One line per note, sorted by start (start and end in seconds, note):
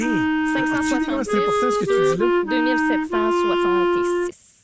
0.00 1.23 D#4
1.25 1.84 G#4
1.84 2.15 G4
2.17 2.44 F4
2.44 3.06 D#4
3.09 4.31 F4